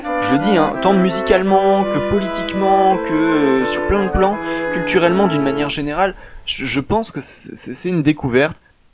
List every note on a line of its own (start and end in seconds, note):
0.00 0.38 B3
0.00 0.71 D4
0.00 0.38 D5
0.00 0.72 F5
0.38 0.73 G3
0.38 0.73 B4
0.71 1.43 C4
0.71 1.07 E4
0.71 1.06 G4
0.71 1.43 E5
1.06 1.44 F#4
1.06 1.42 A4
1.43 2.14 G3
1.43 1.80 G4
1.43 3.23 B4
1.43 2.13 D5
1.81 2.16 F4
2.13 2.85 G#3
2.13 3.58 E4
2.13 2.49 E5
2.52 2.87 D5
2.89 3.57 A3
2.89 3.59 C5
3.25 3.93 A4
3.57 4.28 D3
3.57 3.93 F4
3.57 3.95 B4
3.93 4.29 B3
3.93 4.11 G#4
3.93 4.12 C5
4.11 4.29 F#4
4.11 4.30 D5
4.29 5.01 E3
4.29 4.66 E4
4.29 5.02 G#4
4.29 5.00 B4
4.66 5.01 D4
5.00 5.73 A2
5.00 5.73 C#4
5.00 5.74 E4
5.00 5.71 A4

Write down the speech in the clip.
je le dis, hein, tant musicalement que politiquement, que euh, sur plein de plans, culturellement d'une manière générale, je, pense que c'est une découverte.